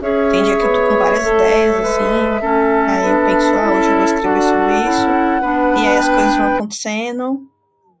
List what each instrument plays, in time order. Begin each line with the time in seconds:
0.00 bassoon C#4, clarinet G#4, oboe C#5, flute E5
0.59 bassoon B3
1.21 bassoon A3, clarinet A4
1.82 bassoon G#3, oboe B4
2.41 bassoon A3, clarinet C#4, oboe A4
3.00 bassoon B3, clarinet D4
3.60 bassoon C#4, clarinet E4
4.21 bassoon D4, clarinet F#4, flute F#5
4.82 bassoon C#4, clarinet E4
5.41 bassoon B3, clarinet D4, oboe B4
6.00 flute G5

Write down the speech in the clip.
tem dia que eu tô com várias ideias, assim. Aí eu penso, ah, hoje eu vou escrever sobre isso. E aí as coisas vão acontecendo